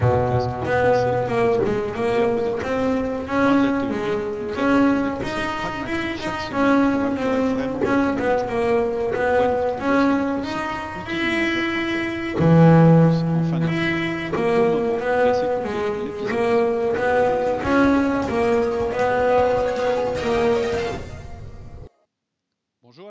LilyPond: \new Staff \with { instrumentName = "double bass" } { \time 4/4 \tempo 4 = 92 b,4 b4 ais8 gis8 ais4 | c'4 cis'4 gis4 cis'4 | dis'4 e'8 dis'8 cis'4 c'4 | cis'8 b8 ais4 b4 cis'4 |
dis'4 e'2 e4~ | e4 e'4 ais4 b4 | gis4 ais4 b4 cis'4 | ais4 b2 ais4 | }